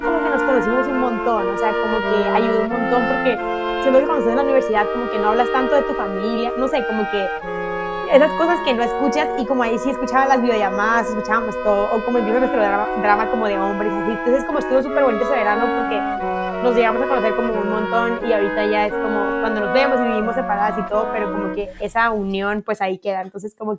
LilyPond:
<<
  \new Staff \with { instrumentName = "flute" } { \time 4/4 \tempo 4 = 89 ais'4 c''4 d''4 e''4 | f''2 d''4 dis''4~ | dis''2 g''4 gis''4 | ais''4 fis''4 dis''2~ |
dis''2 fis''2 | gis''2 e''4 fis''4~ | fis''8 e''8 dis''4 cis''4 b'4 | cis''4 dis''4 cis''4 b'4 | }
  \new Staff \with { instrumentName = "oboe" } { \time 4/4 f'2 ais'2 | a'4 c''4 ais'2~ | ais'2 dis''4 cis''4~ | cis''2 b'2~ |
b'1~ | b'2 cis''2 | b'8 ais'8 b'4 ais'4 gis'4 | fis'2~ fis'8 e'8 dis'4 | }
  \new Staff \with { instrumentName = "clarinet" } { \time 4/4 d'4 f'2 g'4 | c'4 f'2 g'4~ | g'2 ais'4 gis'4 | fis'1~ |
fis'2 e'4 fis'4 | e'4. fis'8 gis'4 cis'4 | fis'2. dis'4 | cis'4 b4 ais4 b8 dis'8 | }
  \new Staff \with { instrumentName = "bassoon" } { \time 4/4 ais4 a4 ais4 g4 | f4 a4 ais4 dis4~ | dis2. f4 | fis8 gis8 ais4 b2~ |
b2 cis'4 dis'4 | e'4. dis'8 cis'8 b8 ais8 gis8 | fis4 b4 fis4 gis4 | ais4 b4 fis4 gis8 fis8 | }
>>